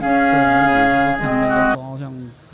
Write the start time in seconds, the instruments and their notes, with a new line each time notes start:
0.00 clarinet C#4, bassoon C#4, oboe G#4, flute F5
0.64 bassoon C#3
1.18 bassoon G#3, clarinet C4, flute D#5
1.48 oboe F#4